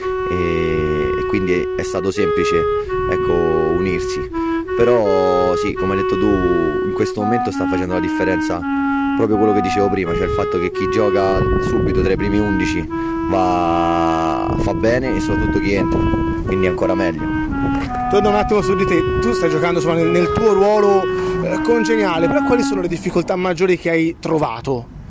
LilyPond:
\new Staff \with { instrumentName = "clarinet" } { \time 4/4 \tempo 4 = 84 fis'2. gis'4 | fis'2 e'8 fis'8 gis'4 | fis'2 b8 cis'8 dis'4 | cis'4 b4 gis'4 fis'4~ |
fis'4 dis'4 e'2~ | e'4 dis'4 e'4 fis'8 e'8 | dis'8 cis'8 b4 fis'2 | gis'4 fis'4 dis'4 cis'4 | }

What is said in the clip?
e, e quindi è stato semplice ecco, unirsi. Però sì, come hai detto tu, in questo momento sta facendo la differenza proprio quello che dicevo prima, cioè il fatto che chi gioca subito tra i primi 11 va, fa bene e soprattutto chi entra, quindi ancora meglio. Torno un attimo su di te, tu stai giocando insomma, nel, nel, tuo ruolo eh, congeniale, però quali sono le difficoltà maggiori che hai trovato?